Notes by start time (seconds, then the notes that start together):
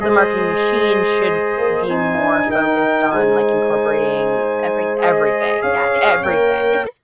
0.00 G#3 G#4 C5 D#5
1.57 A#3
1.88 C4 D#4 G#5
2.17 D4
2.48 D#4 A#4 G5
3.11 G#3 C5 G#5
4.97 G#4 D#5
5.61 C#4 C#5 F5
6.23 A#3 A#4 G5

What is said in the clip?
The marketing machine should be more focused on like incorporating everything. everything, Yeah, it's just, everything. it's just